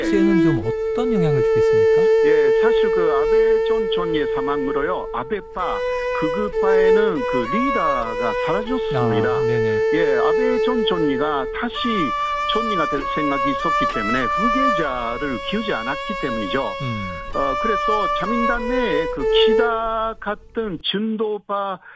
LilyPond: \new Staff \with { instrumentName = "viola" } { \time 4/4 \tempo 4 = 97 e'4 a'2.~ | a'1~ | a'4 b'4. a'4 b'8 | cis''4 b'4 a'2~ |
a'2. d''4~ | d''4 cis''4 d''8 e''8 d''4 | cis''1 | d''4. cis''8 b'4 a'4 | }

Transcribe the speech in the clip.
입세에는 좀 어떤 영향을 주겠습니까? 예, 사실 그 아베 전 총리의 사망으로요, 아베파, 극우파에는 그 리더가 사라졌습니다. 아, 네네. 예, 아베 전 총리가 다시 총리가 될 생각이 있었기 때문에 후계자를 키우지 않았기 때문이죠. 음. 어, 그래서 자민당 내에 그 키다 같은 진도파